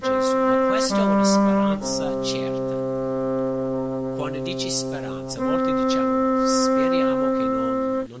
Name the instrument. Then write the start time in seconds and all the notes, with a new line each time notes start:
bassoon
0.02 C4
0.89 G3
1.79 C3
5.36 C4